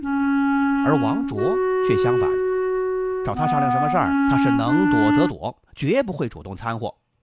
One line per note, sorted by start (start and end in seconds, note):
0.00 1.33 C#4
1.33 3.32 F#4
3.32 3.98 B3
3.98 4.64 C#4
4.64 5.30 D4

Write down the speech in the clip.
而王卓却相反，找他商量什么事儿，他是能躲则躲，绝不会主动掺和，